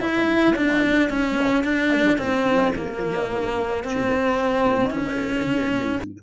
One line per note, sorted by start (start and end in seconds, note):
0.00 0.55 E4
0.56 1.09 D4
1.09 1.64 C#4
1.64 2.18 D4
2.18 2.72 C4
2.75 3.84 A#3
3.84 4.90 C4
4.90 5.99 C#4